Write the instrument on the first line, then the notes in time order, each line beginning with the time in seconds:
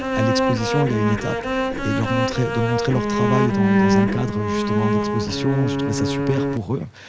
cello
0.00 C4
0.56 A#3
0.89 G#3
1.19 A#3
1.43 C4
1.78 C#4
2.03 C4
2.31 A#3
2.93 G#3
3.49 G3
4.11 G#3
5.28 C#3